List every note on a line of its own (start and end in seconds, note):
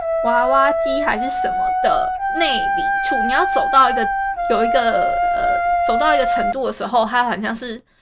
0.00 1.09 E5
1.12 2.18 F#5
2.18 4.36 G5
4.36 6.53 F5